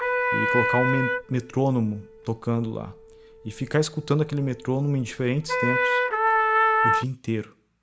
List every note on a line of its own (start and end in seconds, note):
0.00 1.22 B4
1.22 5.48 A4
5.48 6.09 B4
6.11 7.03 A4